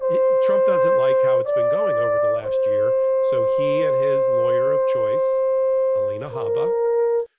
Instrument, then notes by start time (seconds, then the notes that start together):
horn
0.00 C5
1.45 D5
2.42 C5
6.31 A#4